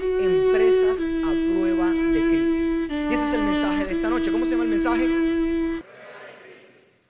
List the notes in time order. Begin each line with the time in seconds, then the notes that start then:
0.00 F#4
0.97 E4
2.89 D4
3.90 E4